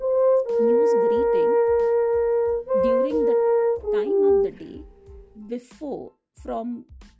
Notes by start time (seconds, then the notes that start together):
0.00 C5
0.45 A#4
2.66 C5
3.10 A#4
3.83 G#4
4.05 G4